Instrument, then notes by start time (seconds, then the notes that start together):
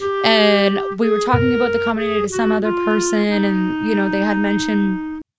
clarinet
0.00 G4
1.00 G#4
1.29 A#4
1.95 G#4
2.29 F#4
2.61 F4
3.28 D#4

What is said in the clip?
and we were talking about the comedy to some other person and you know they had mentioned